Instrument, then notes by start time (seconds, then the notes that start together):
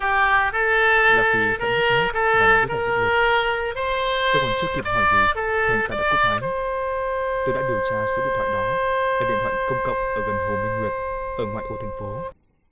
oboe
0.00 G4
0.52 A4
1.59 A#4
2.13 A4
2.68 A#4
3.75 C5
4.84 D5
5.35 A4
5.91 D5
6.41 C5